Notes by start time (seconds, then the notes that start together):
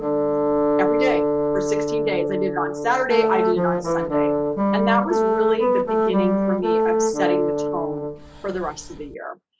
0.00 D3
3.08 A3
3.55 F3
3.83 E3
4.08 D3
4.55 G3
5.08 A3
5.58 B3
5.86 A3
6.11 G3
6.61 A3
7.12 D3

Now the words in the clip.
every day for 16 days. I did it on Saturday. I did it on Sunday. And that was really the beginning for me of setting the tone for the rest of the year.